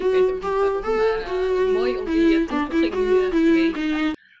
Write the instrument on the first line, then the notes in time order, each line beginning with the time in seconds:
viola
0.00 F#4
0.42 G4
0.83 A4
1.26 F#4
2.06 E4
2.49 D4
2.71 E4
2.92 F#4
3.31 E4
3.75 D#4